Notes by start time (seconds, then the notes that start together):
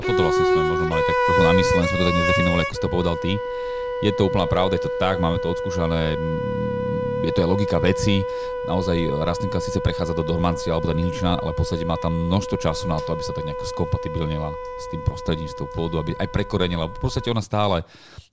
0.03 F#4
0.90 B4
1.81 C#5
2.74 B4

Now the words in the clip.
Toto vlastne sme možno mali tak trochu namyslené, sme to tak nedefinovali, ako si to povedal ty je to úplná pravda, je to tak, máme to odskúšané, je to aj logika veci. Naozaj rastlinka síce prechádza do dormancie alebo do nihličná, ale v podstate má tam množstvo času na to, aby sa tak nejako skompatibilnila s tým prostredím, s tou pôdu, aby aj prekorenila. V podstate ona stále